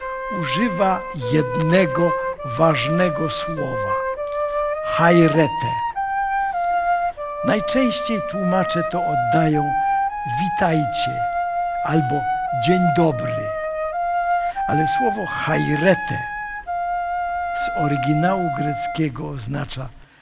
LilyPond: \new Staff \with { instrumentName = "flute" } { \time 4/4 \tempo 4 = 101 c''2 b'4 c''4 | d''2 c''4 d''4 | dis''4 ais''4 g''4 f''4 | d''2 dis''4 f''4 |
g''4 gis''4 f''2 | fis''4 f''4 dis''4. f''8~ | f''8 g''4 gis''2~ gis''8 | f''1 | }